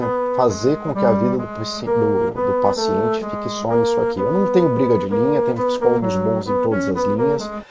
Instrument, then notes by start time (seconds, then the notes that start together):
bassoon
0.00 B3
0.48 G#3
0.94 G3
1.37 G#3
1.85 A#3
2.35 B3
2.75 A3
3.20 G#3
3.68 A#3
4.16 B3
5.09 A#3
5.55 B3
5.79 A#3
6.00 F#3
6.45 B3
6.70 C#4
6.94 B3
7.17 A#3
7.38 G#3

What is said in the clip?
fazer com que a vida do, do, do, paciente fique só nisso aqui. Eu não tenho briga de linha, tenho psicólogos bons em todas as linhas,